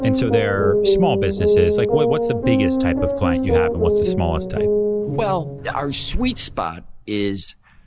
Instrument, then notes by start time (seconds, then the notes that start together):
tuba
0.00 C4
0.29 A#3
0.57 G#3
0.83 G3
1.38 G#3
1.89 A#3
2.43 C4
2.96 C#4
3.21 C4
3.48 A#3
3.78 G#3
4.05 F#3
4.54 G#3
5.07 C#3